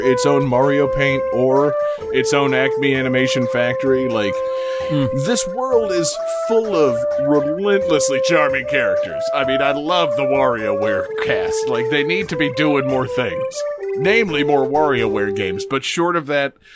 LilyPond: \new Staff \with { instrumentName = "horn" } { \time 4/4 \tempo 4 = 122 b'4 c''2 d''4 | a'2 c''2~ | c''2.~ c''8 d''8~ | d''8 e''4 d''2 c''8~ |
c''4. d''4 e''4. | d''4. cis''4 a'4.~ | a'4 b'8 c''8 d''8 b'8 c''8 d''8 | g'4 a'4 g'2 | }